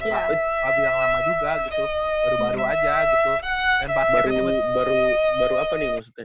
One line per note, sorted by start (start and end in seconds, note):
0.00 1.70 E5
1.70 2.56 D#5
2.58 3.42 E5
3.42 3.85 F#5
3.88 4.29 E5
4.29 6.00 D#5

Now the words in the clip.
Iya. nggak nggak bilang lama juga gitu, baru-baru Hmm. aja gitu. Dan Baru basketnya tiba- baru baru apa nih maksudnya